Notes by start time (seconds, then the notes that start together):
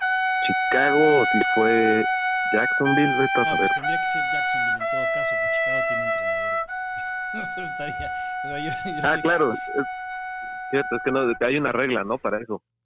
0.00 F#5
2.84 G5
3.82 F#5
4.79 E5
6.67 F#5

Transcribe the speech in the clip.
Chicago o si fue Jacksonville, a No, pues tendría que ser Jacksonville en todo caso. Pues Chicago tiene entrenador, güey. no se estaría. o sea, yo- yo Ah, claro, es cierto, es que no, hay una regla, ¿no? Para eso.